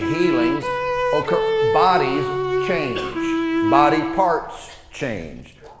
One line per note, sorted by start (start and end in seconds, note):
0.00 0.61 E4
0.61 1.24 B4
1.26 1.89 A4
1.90 3.13 F#4
3.13 4.39 E4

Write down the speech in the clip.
Healings occur. Bodies change, body parts change,